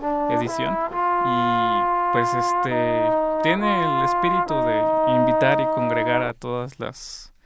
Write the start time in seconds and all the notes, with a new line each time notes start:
0.00 D4
0.46 E4
0.91 F4
2.69 D#4
3.59 F4
4.47 D#4